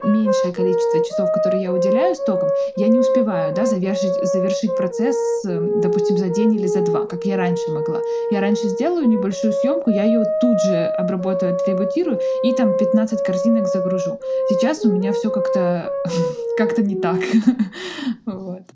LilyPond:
\new Staff \with { instrumentName = "horn" } { \time 4/4 \tempo 4 = 110 cis''8 c''8 ais'4 dis''4 c''4 | cis''4 c''4 cis''8 c''8 cis''4~ | cis''8 c''8 ais'4 gis'4. ais'8 | gis'4 ais'2.~ |
ais'8 b'8 cis''4 dis''2~ | dis''8 cis''4. c''2 | cis''2 c''4 gis'8 ais'8 | c''4 cis''8 b'8 ais'4 fis'4 | }